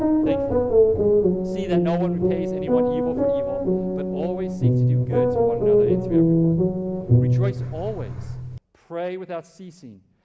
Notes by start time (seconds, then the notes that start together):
0.00 D#4
0.26 C#4
0.50 B3
0.70 A3
0.98 G#3
1.22 F#3
1.70 F3
2.21 F#3
2.67 B3
3.17 C#4
3.65 F#3
4.61 B2
5.12 B3
5.34 A#3
5.60 G#3
5.88 F#3
6.10 E3
6.58 F#3
7.09 B2